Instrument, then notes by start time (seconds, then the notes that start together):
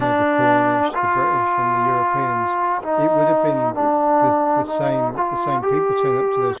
trombone
0.00 D4
0.94 F4
2.82 D#4
3.74 D4
4.66 D#4
5.16 F4
5.62 G4